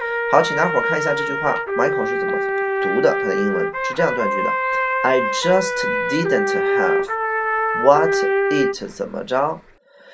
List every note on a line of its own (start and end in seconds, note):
0.00 1.67 A#4
1.67 3.73 G4
3.73 3.94 C5
3.97 4.18 B4
4.19 5.41 C5
5.41 6.24 B4
6.24 7.08 G4
7.08 7.92 A4
7.94 8.77 G4